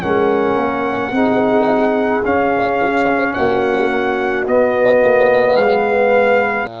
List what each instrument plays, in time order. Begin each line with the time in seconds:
0.00 tuba G#3, trombone C#4, horn A#4, trumpet F#5
0.56 tuba A#3
1.11 tuba C4, trombone D#4, horn G#4
2.24 tuba C#4, trombone C#4, trumpet F5
3.33 tuba A#3, horn F#4, trumpet F#5
4.46 tuba B3, trombone B3, trumpet D#5
5.02 tuba A#3
5.55 tuba G#3, horn B4, trumpet F5